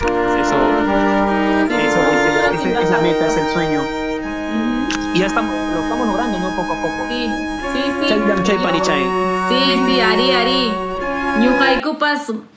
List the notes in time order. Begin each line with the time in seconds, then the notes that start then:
0.00 A#3 D4 F4 A#4
0.45 A3
0.83 G3 G4
1.27 D#4
1.67 D3 F4 A#4 F5
2.49 D#3 D#4 G5
4.22 G#3 C5 G#5
7.59 C#4 F4 C#5
8.43 F#3 F#4 A#5
11.00 C#4 F4 G#5
11.42 B4